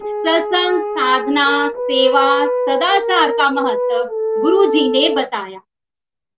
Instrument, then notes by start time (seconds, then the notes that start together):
horn
0.00 G#4
1.45 A#4
1.74 B4
2.89 A#4
3.51 B4
4.08 A4